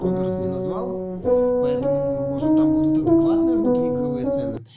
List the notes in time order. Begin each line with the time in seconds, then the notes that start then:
0.01 F#3
1.24 B3
1.80 C#4
2.40 D#4
3.06 E4
3.63 B3
4.23 C#4